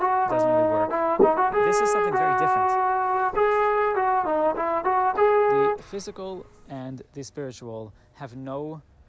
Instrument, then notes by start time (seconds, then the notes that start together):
trombone
0.00 F#4
0.30 D#4
0.89 E4
1.22 D#4
1.37 F#4
1.52 G#4
2.12 F#4
3.35 G#4
3.95 F#4
4.25 D#4
4.56 E4
4.84 F#4
5.16 G#4